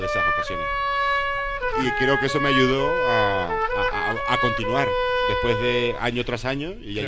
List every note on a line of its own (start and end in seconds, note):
0.00 0.45 D5
0.45 1.60 C#5
1.60 1.72 B4
1.72 1.83 A4
1.84 2.27 G#4
2.27 2.73 C#5
2.78 3.47 B4
3.48 3.68 A4
3.68 3.91 B4
3.92 4.15 G#4
4.15 4.61 C#5
4.62 6.00 B4